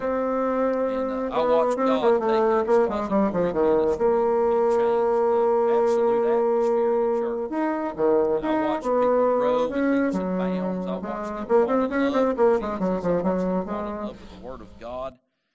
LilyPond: \new Staff \with { instrumentName = "bassoon" } { \time 4/4 \tempo 4 = 136 c'2. b4 | c'8 ais8 a4 ais8 gis8 g8 f8 | dis4 ais2.~ | ais1~ |
ais4 dis'4 dis4 dis'4 | b2 cis'4 fis4~ | fis4 gis4 ais8 c'8 cis'8 c'8 | ais8 gis8 fis8 f8 fis4 gis4 | }